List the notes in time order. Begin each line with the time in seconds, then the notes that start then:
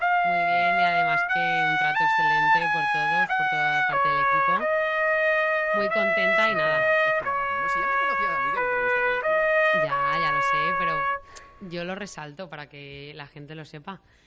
0.00 F5
1.29 F#5
1.95 A5
2.60 G#5
3.29 F#5
3.92 C#5
4.59 D#5
5.90 E5
6.55 D#5
7.24 C#5
8.56 B4
9.22 D#5
9.89 C#5